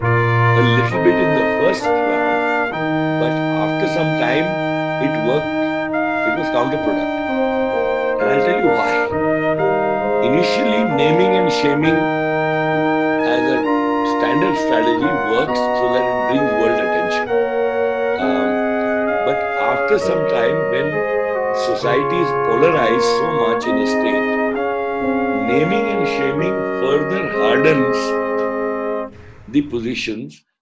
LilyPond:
<<
  \new Staff \with { instrumentName = "trumpet" } { \time 4/4 \tempo 4 = 66 d''4 dis''4 f''4 g''4~ | g''2~ g''8 f''8 g''4~ | g''4 f''4 dis''8 f''4.~ | f''4 g''4. gis''8 ais''4~ |
ais''8 fis''8 ais''4 gis''4 fis''4~ | fis''4 f''4 dis''2 | cis''2 dis''4 f''4~ | f''4 dis''2. | }
  \new Staff \with { instrumentName = "horn" } { \time 4/4 ais'4 a'4 ais'2~ | ais'1 | c''4. ais'4. c''4 | ais'1~ |
ais'4 dis''2 cis''4 | dis''4. cis''4. c''4 | gis'4 ais'4 gis'2 | ais'2 gis'2 | }
  \new Staff \with { instrumentName = "trombone" } { \time 4/4 f'4 dis'4 d'4 dis'4~ | dis'1~ | dis'4. d'8 dis'2 | d'4 dis'2 f'4 |
dis'8 f'8 fis'4 gis'4 ais'4 | gis'2 ais'4 gis'8 fis'8 | f'2 dis'4 cis'4~ | cis'2 c'2 | }
  \new Staff \with { instrumentName = "tuba" } { \time 4/4 ais,4 c'4 ais4 dis4~ | dis2 dis'4. d'8 | c'8 ais8 gis8 ais8 dis8 g8 gis4 | ais4 dis4 dis'4 d'4 |
dis'8 cis'8 b2 ais4 | c'4 cis'4 fis4 gis4 | cis4 ais4 c'4 cis'8 c'8 | ais8 gis8 fis4 gis2 | }
>>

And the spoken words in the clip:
a little bit in the first round, but after some time, it worked, it was counterproductive. And I'll tell you why. Initially, naming and shaming as a standard strategy works so that it brings world attention. Um, but after some time, when society is polarized so much in a state, naming and shaming further hardens the positions